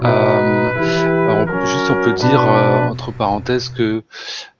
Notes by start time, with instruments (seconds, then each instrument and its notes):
0.00 tuba B2, trombone D#4, horn F#4, trumpet B4
0.74 tuba E3, trombone E4, horn G4
1.46 tuba F#3, trombone C#4, horn F#4, trumpet A#4
2.19 tuba B2, trombone D4, trumpet B4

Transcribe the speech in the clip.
Euh, alors, juste, on peut dire, euh, entre parenthèses, que